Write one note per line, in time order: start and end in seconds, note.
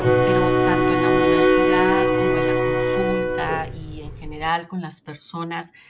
0.00 3.49 B2
0.00 3.46 D#4
0.00 3.46 F#4
0.00 3.49 B4